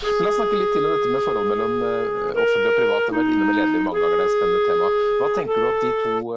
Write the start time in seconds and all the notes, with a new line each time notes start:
0.02 G#4
2.34 A#4
3.11 D#4
3.91 G#4
5.44 A4